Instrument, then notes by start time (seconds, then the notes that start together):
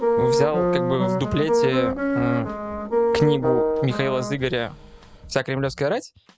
bassoon
0.00 A#3
0.52 F3
0.98 F#3
1.22 G#3
1.46 A#3
1.70 C4
1.95 C#4
2.43 G#3
2.89 A#3
3.41 D#3
3.88 G#3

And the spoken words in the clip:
взял как бы в дуплете э, книгу Михаила Зыгоря «Вся кремлевская рать»